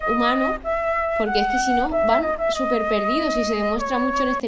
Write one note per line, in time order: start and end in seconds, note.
0.00 0.59 D#5
0.63 1.25 E5
1.25 1.88 F#5
1.91 2.21 E5
2.21 2.37 D#5
2.38 2.53 E5
2.54 3.78 D#5
3.78 4.40 C#5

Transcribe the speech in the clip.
humano, porque es que si no van súper perdidos y se demuestra mucho en este